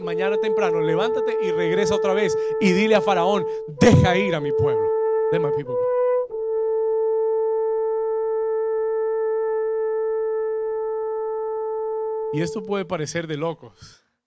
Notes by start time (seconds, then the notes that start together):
0.00 A4
3.77 B4
4.38 A4
5.65 B4
6.30 A4